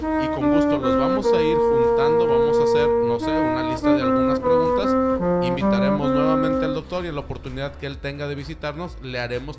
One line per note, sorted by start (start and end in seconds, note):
0.00 0.40 D#4
0.40 0.80 D4
0.81 1.21 C4
1.22 3.19 A#3
3.19 3.79 D#4
3.82 3.99 D4
3.99 4.39 C4
4.41 4.81 B3
4.81 5.19 C4
5.19 5.59 F3
5.59 5.99 G3
5.99 6.79 C4